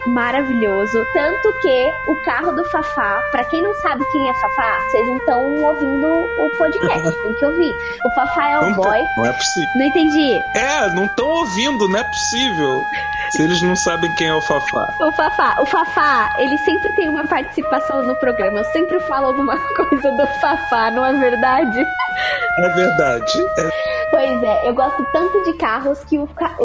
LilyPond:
\new Staff \with { instrumentName = "trumpet" } { \time 4/4 \tempo 4 = 75 c''2. d''4~ | d''4 c''4. ais'4.~ | ais'2 f''4 g''4~ | g''2 ais''4 gis''4~ |
gis''1~ | gis''2 dis''2 | cis''4 gis''2 fis''4 | f''4 dis''2 cis''4 | }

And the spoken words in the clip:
maravilhoso. Tanto que o carro do Fafá, pra quem não sabe quem é Fafá, vocês não estão ouvindo o podcast, tem que ouvir. O Fafá é o Não, boy. não é possível. Não entendi. É, não estão ouvindo, não é possível. Se eles não sabem quem é o Fafá. O Fafá, o Fafá, ele sempre tem uma participação no programa. Eu sempre falo alguma coisa do Fafá, não é verdade? É verdade. É- Pois é, eu gosto tanto de carros que o, ca-